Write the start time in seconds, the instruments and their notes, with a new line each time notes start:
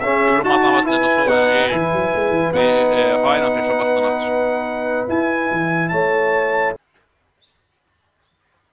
0.00 tuba C#4, trombone C#4, horn G#4, trumpet E5
0.41 tuba D#4, horn F#4, trombone F#4, trumpet A5
0.84 trombone E4, tuba E4, horn B4, trumpet G#5
1.26 tuba B3, trombone D#4, trumpet F#5
1.67 tuba E3, trombone E4, trumpet G#5
1.92 tuba F#3
2.15 tuba G#3
2.30 tuba E3
2.53 tuba B3, trombone D#4, trumpet F#5
5.08 trombone E4, tuba E4, trumpet G#5
5.51 tuba E3
5.88 tuba A3, horn C#5, trumpet A5